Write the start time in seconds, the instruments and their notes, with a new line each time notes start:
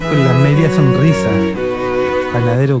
0.00 cello E3, viola G#4, violin B4 E5
0.52 cello F#3, viola F#4, violin C#5
1.04 cello F#2, violin A#4
1.27 viola E4
1.54 cello B2, viola D#4, violin F#4 B4
2.09 cello B3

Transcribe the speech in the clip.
con la media sonrisa. Panadero